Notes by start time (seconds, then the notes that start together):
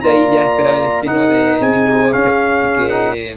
0.00 A#3 F4 D5 A#5
1.05 D#4 A#4 F#5
1.59 C4 G#4 G#5
2.10 C#4 F5
2.88 D#4 F#5